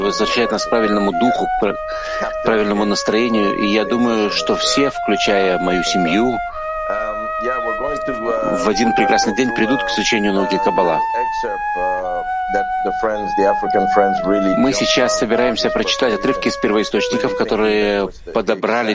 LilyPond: \new Staff \with { instrumentName = "flute" } { \time 4/4 \tempo 4 = 110 cis''4 dis''4 f''8 fis''8 dis''4~ | dis''4 cis''2. | dis''4 f''2. | dis''1 |
g''4 gis''2 a''4~ | a''4 gis''4 fis''2 | gis''4 fis''4 e''4 dis''4 | e''8 dis''8 cis''2 b'4 | }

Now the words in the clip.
возвращает нас к правильному духу, к правильному настроению. И я думаю, что все, включая мою семью, в один прекрасный день придут к изучению науки Каббала. Мы сейчас собираемся прочитать отрывки из первоисточников, которые подобрали